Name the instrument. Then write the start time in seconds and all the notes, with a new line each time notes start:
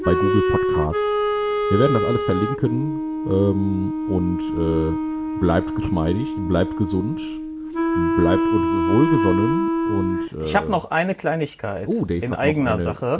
clarinet
0.00 F#4
0.90 G#4
2.57 D#4
7.73 E4